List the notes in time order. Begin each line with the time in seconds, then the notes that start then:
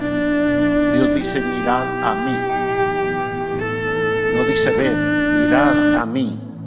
0.00 D4
1.20 G4
3.59 A4
4.81 D4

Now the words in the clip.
Dios dice, mirad a mí. No dice, ved, mirad a mí